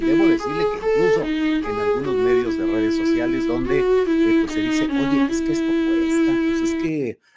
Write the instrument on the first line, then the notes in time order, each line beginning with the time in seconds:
viola
0.01 E4
0.39 G#4
0.81 A4
1.22 D#4
1.63 G#4
2.05 F#4
2.45 E4
3.65 F#4
4.05 E4
4.49 D#4
4.89 C#4
5.28 E4